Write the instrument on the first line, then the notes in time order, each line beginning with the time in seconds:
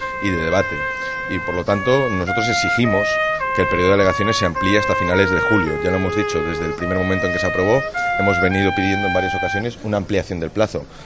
trumpet
0.00 C5
1.66 C#5
2.26 F5
2.83 D#5
3.39 C5
3.96 C#5
4.54 C5
5.11 A#4
5.66 G#4
6.79 D#5
7.93 F5
8.50 G5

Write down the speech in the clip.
y de debate. Y por lo tanto, nosotros exigimos que el periodo de alegaciones se amplíe hasta finales de julio. Ya lo hemos dicho desde el primer momento en que se aprobó, hemos venido pidiendo en varias ocasiones una ampliación del plazo.